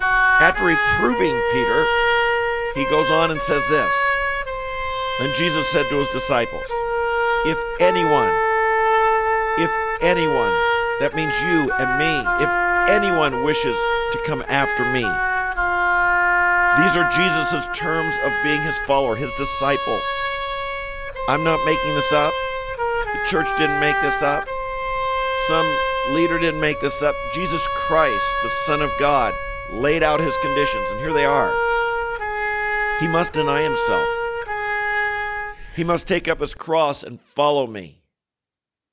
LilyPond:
\new Staff \with { instrumentName = "oboe" } { \time 4/4 \tempo 4 = 54 fis'8 gis'8 ais'4. c''8 cis''4 | c''2 ais'4 a'4~ | a'4 ais'4 gis'8 fis'8 f'4 | ais'4 gis'8 fis'8 f'2 |
gis'4 cis''2 c''4~ | c''8 ais'16 gis'16 g'4 c''2 | cis''2. c''4 | ais'4 gis'4 ais'4 gis'4 | }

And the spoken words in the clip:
After reproving Peter, he goes on and says this Then Jesus said to his disciples, If anyone, if anyone, that means you and me, if anyone wishes to come after me, these are Jesus' terms of being his follower, his disciple. I'm not making this up. The church didn't make this up. Some leader didn't make this up. Jesus Christ, the Son of God, laid out his conditions, and here they are. He must deny himself. He must take up his cross and follow me.